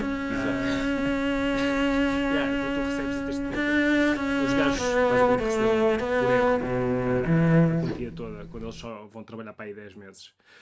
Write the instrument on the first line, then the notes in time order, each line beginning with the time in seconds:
cello
0.00 C#4
3.54 D4
4.16 C#4
4.77 B3
5.38 A3
5.99 B3
6.62 B2
7.26 E3